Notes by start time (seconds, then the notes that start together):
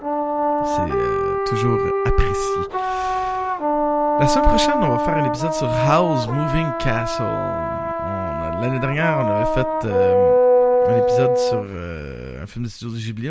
0.00 D4
0.89 G4
2.72 F#4
3.59 D4
5.38 D#4
6.28 E4
8.97 D#4
9.86 B3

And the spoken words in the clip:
C'est euh, toujours apprécié. La semaine prochaine, on va faire un épisode sur House Moving Castle. On L'année dernière, on avait fait euh, un épisode sur euh, un film de studio de Ghibli.